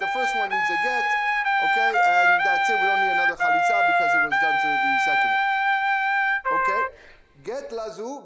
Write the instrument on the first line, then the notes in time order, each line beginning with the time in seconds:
trumpet
0.00 G5
0.50 G#5
1.44 G5
1.93 F5
2.38 G5
3.39 F5
4.30 G5
6.44 C5